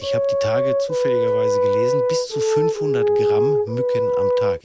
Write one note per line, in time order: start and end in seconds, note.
0.00 0.88 C#5
0.88 2.27 B4
2.29 2.74 A4
2.74 3.66 G#4
3.67 4.59 B4